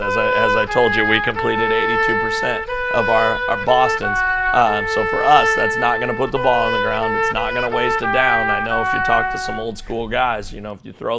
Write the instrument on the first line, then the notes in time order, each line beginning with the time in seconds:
oboe
0.00 B4
0.67 G#4
1.35 A4
2.67 B4
3.67 A4
4.01 F#4
4.64 A4
6.35 B4
7.01 A4
7.36 B4
7.70 A4
8.02 G4
8.68 F#4